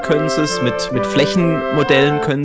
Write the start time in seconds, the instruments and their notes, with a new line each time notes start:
0.00 bassoon C4, clarinet G4, oboe C5, flute E5
0.46 bassoon F3, clarinet A4, flute D5
0.91 bassoon G3, clarinet G4, oboe B4
1.36 bassoon C4, oboe C5, flute E5
1.82 bassoon B3, clarinet A4, flute F#5
2.08 bassoon A3